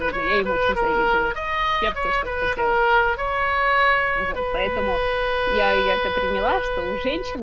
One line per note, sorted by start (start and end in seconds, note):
0.00 0.12 B4
0.12 0.42 C#5
0.45 0.75 B4
0.75 1.34 A#4
1.34 1.94 D#5
1.94 2.25 C#5
2.25 2.55 B4
2.56 3.17 A#4
3.17 4.34 C#5
4.34 7.37 B4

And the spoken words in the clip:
вины, я им очень завидую. Я бы тоже так хотела. Вот, поэтому я, я это приняла, что у женщин